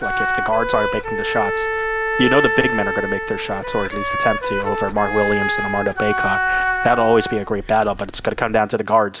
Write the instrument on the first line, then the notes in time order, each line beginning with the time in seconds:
oboe
0.00 F#4
0.51 B4
1.03 A4
3.62 B4
3.90 C#5
4.41 B4
4.64 A4
4.96 G#4
5.95 F#4